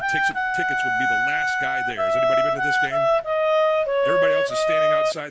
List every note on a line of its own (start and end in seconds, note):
0.00 0.32 G5
0.33 1.93 F#5
1.96 2.57 E5
2.57 2.89 F#5
2.89 3.21 E5
3.24 3.85 D#5
3.85 4.49 C#5
4.49 5.12 D#5